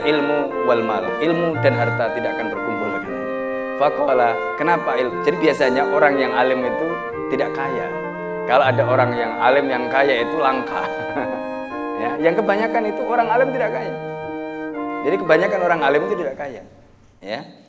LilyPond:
<<
  \new Staff \with { instrumentName = "trumpet" } { \time 4/4 \tempo 4 = 118 ais'4 c''4 d''8 dis''8 f''4 | g''4 f''4 dis''2 | f''4 d''4 c''4 ais'4 | dis''4 d''4 c''2~ |
c''4 ais'4 f''4 g''4 | gis''4 g''4 gis''2 | g''1~ | g''4 f''4 dis''4 d''4 | }
  \new Staff \with { instrumentName = "horn" } { \time 4/4 f'2. ais'4~ | ais'2 c''2~ | c''4 ais'4 a'4 g'4~ | g'8 c''4 ais'2~ ais'8 |
a'4 f'4 ais'2~ | ais'2 c''4 ais'4~ | ais'1~ | ais'2 c''4 ais'4 | }
  \new Staff \with { instrumentName = "trombone" } { \time 4/4 d'4 c'4 ais8 c'8 d'4 | dis'4 f'4 g'2 | f'2~ f'8 dis'8 d'4 | c'4 d'8 f'8 g'4 f'8 dis'16 d'16 |
dis'4 d'2 dis'4 | f'4 dis'2 f'4 | dis'1~ | dis'4 f'2. | }
  \new Staff \with { instrumentName = "tuba" } { \time 4/4 ais4 a4 ais4 ais,4 | dis'4 d'4 c'4. ais8 | a4 ais4 f4 g4 | a4 ais4 dis4 f4~ |
f4 ais,4 ais4 dis'4 | d'4 cis'4 c'4 d'4 | dis'2 dis2 | dis'4 d'4 a4 ais4 | }
>>